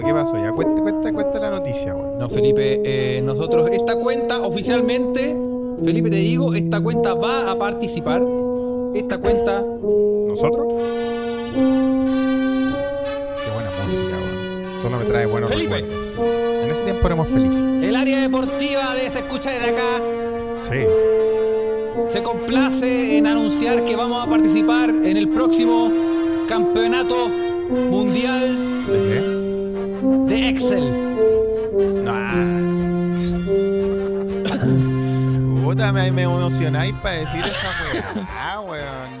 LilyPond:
\new Staff \with { instrumentName = "tuba" } { \time 4/4 \tempo 4 = 52 e'8 dis'8 cis'4 gis4 ais4 | b4 e4 ais4 b4 | ais8 gis8 ais4 c'4 cis'4 | fis4 gis4 ais4 c'4 |
cis'4 ais4 a4 ais8 c'8 | d'8 ais8 dis'4 e'4 f'4 | b4 g4 c'8 b8 a8 g8 | f4 g4 c2 | }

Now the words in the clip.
¿Qué pasó? Ya, cuenta, cuenta, cuenta la noticia, weón. No, Felipe, eh, nosotros, esta cuenta oficialmente, Felipe, te digo, esta cuenta va a participar. Esta cuenta, ¿Nosotros? Qué buena música, weón. Solo me trae buenos Felipe. recuerdos. En ese tiempo éramos felices. el área deportiva de Se Escucha desde acá, Sí. se complace en anunciar que vamos a participar en el próximo campeonato mundial ¿De qué? de Excel. No. Puta, me, me emocionáis para decir esa weá, weón.